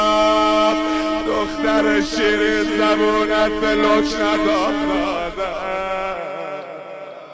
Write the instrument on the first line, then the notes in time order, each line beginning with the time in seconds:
viola
0.00 D#4
1.56 D4
2.07 D#4
3.60 D4
4.14 D#4
4.64 D4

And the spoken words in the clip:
دختر شیرین زبونت به لک ندادم